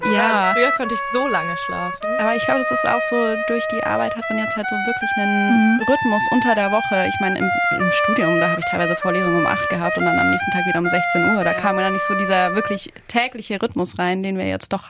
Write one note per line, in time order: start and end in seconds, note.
0.01 0.41 B4
0.42 0.82 E5
0.82 2.00 C#5
2.00 4.20 D#5
4.20 4.60 E5
4.62 5.00 F#5
5.00 5.80 G5
5.80 6.58 A5
6.58 7.38 G5
7.39 7.79 F5
7.79 8.19 D5
8.19 8.59 D#5
8.60 8.79 F5
8.79 8.99 D#5
9.00 9.80 D5
9.83 9.99 D#5
9.99 10.39 F5
10.39 10.79 G5
10.83 11.40 F5
11.40 11.60 D#5
11.62 12.82 D5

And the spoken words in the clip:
Oder? Ja. Also früher konnte ich so lange schlafen. Aber ich glaube, das ist auch so, durch die Arbeit hat man jetzt halt so wirklich einen Rhythmus unter der Woche. Ich meine, im, im Studium, da habe ich teilweise Vorlesungen um acht gehabt und dann am nächsten Tag wieder um 16 Uhr. Da kam mir dann nicht so dieser wirklich tägliche Rhythmus rein, den wir jetzt doch